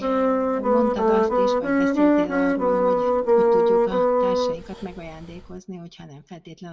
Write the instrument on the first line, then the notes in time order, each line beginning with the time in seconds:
bassoon
0.00 C4
0.62 B3
0.96 A3
1.28 B3
1.62 C#4
1.94 D4
2.28 C#4
2.58 B3
3.25 A#3
3.89 B3